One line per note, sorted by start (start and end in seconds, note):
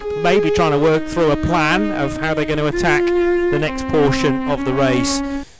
0.00 0.91 G#4
0.92 2.72 D#4
2.72 3.63 F4
3.66 4.56 C4
4.56 5.43 C#4